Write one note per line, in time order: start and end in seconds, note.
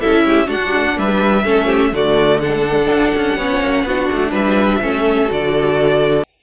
0.00 0.48 C#4
0.00 0.46 E4
0.00 0.24 A4
0.00 0.48 E5
0.27 0.47 G4
0.46 1.42 D4
0.46 0.96 D4
0.46 0.95 F#4
0.46 0.98 F#5
0.97 1.44 G3
0.97 1.44 B4
0.97 1.94 E5
1.44 1.92 A3
1.44 1.92 C#4
1.44 1.66 A4
1.66 1.90 G4
1.92 2.87 D3
1.92 2.41 A3
1.92 2.40 F#4
1.92 2.40 D5
2.40 3.39 D4
2.40 3.36 A4
2.40 4.32 F#5
2.87 3.11 D4
3.15 3.37 C#4
3.36 3.60 B3
3.36 3.87 C#4
3.36 3.84 C#5
3.60 3.83 A#3
3.83 4.07 B3
3.83 4.82 D4
3.83 4.30 F#4
4.11 4.33 A3
4.30 4.80 G3
4.30 4.78 B4
4.30 5.30 E5
4.81 5.29 A3
4.81 5.29 C#4
4.81 6.24 A4
5.29 6.24 D3
5.29 6.24 F#4
5.29 6.24 D5